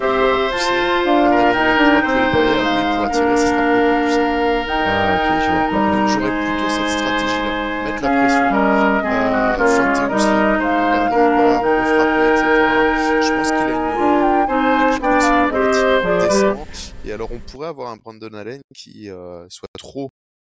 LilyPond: <<
  \new Staff \with { instrumentName = "flute" } { \time 4/4 \tempo 4 = 116 e''4 a''4 f''4 g''4~ | g''4 f''2.~ | f''4 g''2 ais''4 | gis''2.~ gis''8 f''8~ |
f''8 dis''2 cis''4 dis''8~ | dis''8 f''2 g''4.~ | g''2~ g''8 gis''4 g''8 | gis''4 g''8 f''8 dis''4 d''4 | }
  \new Staff \with { instrumentName = "oboe" } { \time 4/4 c''2~ c''8 ais'4. | c''2 ais'2~ | ais'1 | c''2.~ c''8 gis'8~ |
gis'8 ais'4 gis'8 fis'8 f'4 ais'8~ | ais'8 c''4 ais'2~ ais'8~ | ais'1 | c''4 d''4 c''4. b'8 | }
  \new Staff \with { instrumentName = "clarinet" } { \time 4/4 g'4 f'2 dis'4~ | dis'2 d'2~ | d'4 dis'2.~ | dis'2.~ dis'8 cis'8~ |
cis'4. c'4 cis'4 dis'8~ | dis'4. d'4 dis'4.~ | dis'2. f'4 | dis'4 d'4 g'4 gis'8 g'8 | }
  \new Staff \with { instrumentName = "bassoon" } { \time 4/4 c'4 f'4 d'4 dis'8 d'8 | c'8 ais8 gis4 ais2~ | ais4 dis'2 g4 | gis2.~ gis8 cis'8~ |
cis'8 g4 gis4 ais8 gis8 g8~ | g8 gis4 ais4 dis4.~ | dis2 dis'4 d'4 | c'4 b4 c'4 f8 g8 | }
>>